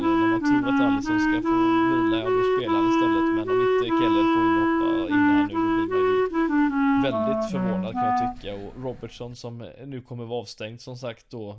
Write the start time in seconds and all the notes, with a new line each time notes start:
0.00 E4
0.40 D4
0.61 C#4
1.02 D#4
1.41 E4
2.21 F#4
2.64 E4
3.44 F#4
3.86 E4
5.06 D4
5.51 E4
5.87 F#4
6.30 E4
6.48 D4
6.69 C#4
7.08 A3
7.48 F#3
7.92 B3